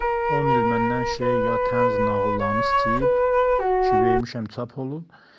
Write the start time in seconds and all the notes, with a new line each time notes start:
0.00 A#4
1.20 B4
2.39 C#5
3.00 B4
3.59 F#4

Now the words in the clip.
10 il məndən şey ya tənz nağıllarımı istəyib ki, vermişəm çap olub.